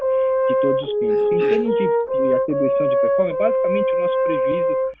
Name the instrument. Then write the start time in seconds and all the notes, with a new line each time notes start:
horn
0.00 C5
0.83 G#4
1.65 A#4
2.07 C5
2.49 C#5
3.29 C5